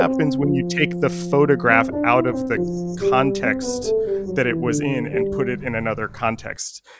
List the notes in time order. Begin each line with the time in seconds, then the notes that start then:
0.00 C4
0.43 F3
1.67 C4
1.92 D4
2.13 E4
2.32 C4
2.55 F3
3.00 G3
3.42 C4
3.62 B3
3.84 A3
4.06 G3
4.26 F#3
4.47 E3
4.65 D3
5.11 G3